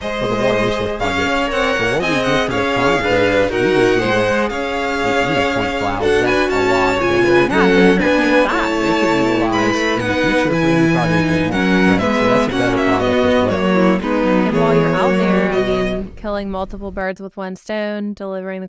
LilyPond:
<<
  \new Staff \with { instrumentName = "violin" } { \time 4/4 \tempo 4 = 120 dis''2 f''4 fis''4 | gis''8 fis''8 f''2 fis''4~ | fis''4 f''2. | fis''8 gis''8 a''4 gis''4 fis''4 |
gis''4 a''2 b''4 | fis''4 gis''2 fis''4 | e''4 fis''8 e''8 dis''4 cis''4 | b'4 cis''2 dis''4 | }
  \new Staff \with { instrumentName = "violin" } { \time 4/4 c''2 cis''2 | dis''4 cis''4 b'4 ais'4 | c''4 cis''2. | a'8 b'8 cis''4. b'8 a'4 |
b'4 cis''2 b'4~ | b'2. ais'4 | b'4 fis'2~ fis'8 e'8 | dis'4 gis'4 fis'2 | }
  \new Staff \with { instrumentName = "viola" } { \time 4/4 gis'2. ais'4 | gis'2. fis'4 | gis'1 | fis'2 f'4 cis'4 |
d'4 e'2. | dis'4 e'4 dis'4 cis'4 | b4 cis'4 b4 ais4 | b2 ais4 fis4 | }
  \new Staff \with { instrumentName = "cello" } { \time 4/4 gis2 cis'4 c'8 ais8 | c'4 cis'4 d'4 dis'4 | gis4 cis'2. | d'4 cis'4 cis4 fis4 |
b4 a2 gis8 a8 | b4 e2 fis4 | gis4 ais4 b4 fis4 | gis8 fis8 e4 fis4 b,4 | }
>>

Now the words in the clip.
for the water resource project. But what we did for the client there is we just gave them, you know, point clouds. That's a lot of data Yeah. Who could refuse that? they could utilize in the future for any project they want, right? So that's a better product as well. And while you're out there, I mean, killing multiple birds with one stone, delivering the